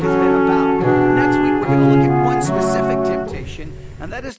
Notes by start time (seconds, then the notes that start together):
0.00 F#3 C#4 F#4 A4
0.82 B2 D4 G#4
1.63 C#3 C#4 F4
2.04 B3
2.45 F#3 A3 C#4 F#4